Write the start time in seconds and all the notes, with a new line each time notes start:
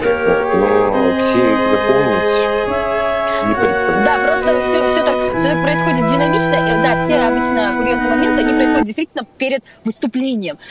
0.00 A#3 G4 A#4 C#5
0.47 G#4
0.91 C4 G#4 C5 D#5
1.78 G#3
2.65 C#4 C#5 E5
3.53 A#3 F#4 F#5
4.41 B3 B4 D#5
5.32 E3 E4 G#5
5.99 E5
6.18 G5
7.07 B3 F#5
7.97 D#4
8.43 A4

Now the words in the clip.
Вот. Но все их запомнить не представляю. Да, просто все, все, так, все так происходит динамично. И, Да, все обычно курьезные моменты, они происходят действительно перед выступлением.